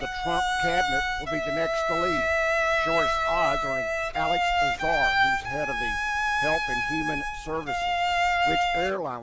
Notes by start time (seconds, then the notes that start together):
0.00 F#5
1.26 E5
4.13 F5
4.78 G5
5.44 G#5
7.65 F5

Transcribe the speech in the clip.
the Trump cabinet will be the next to leave. Shortest odds are in Alex Azar, who's head of the Health and Human Services. Which airline